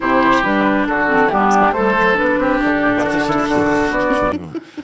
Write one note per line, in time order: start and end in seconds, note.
0.00 0.43 C3
0.00 0.43 E4
0.00 0.88 G4
0.00 0.42 C5
0.42 0.87 G3
0.42 1.07 D4
0.42 0.86 B4
0.87 1.31 D3
0.87 1.32 F#4
0.87 1.29 A4
1.07 1.29 C4
1.29 1.71 G3
1.29 1.74 B3
1.29 1.74 D4
1.29 1.73 G4
1.71 1.97 G3
1.71 2.14 A3
1.71 2.39 A4
1.71 2.16 C5
1.98 2.15 F#3
2.15 2.38 B3
2.15 4.32 D4
2.15 2.61 B4
2.38 2.59 C4
2.38 3.04 G4
2.60 3.47 D4
2.60 3.92 A4
3.04 3.26 F#4
3.27 3.48 E4
3.48 3.90 D3
3.48 4.32 F#4
3.90 4.32 B3
3.90 4.32 D5